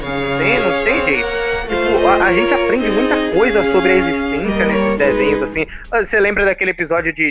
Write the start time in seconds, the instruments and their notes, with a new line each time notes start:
0.00 cello C#3, viola G#4, violin C#5 F5
0.58 cello C#4
0.86 cello C4
1.12 cello A#3, viola A#4, violin F#5
1.66 cello A3, viola F4, violin C5 F5
1.97 violin D#5
2.23 cello A#3, violin A#4 C#5
2.74 cello C4, viola D#4, violin G#4 D#5
3.32 viola C#4, cello C#4, violin F5
4.42 cello G3, viola A#3, violin A#4 D#5
4.71 violin C#5
4.97 cello G#3, viola D#4, violin G#4 B4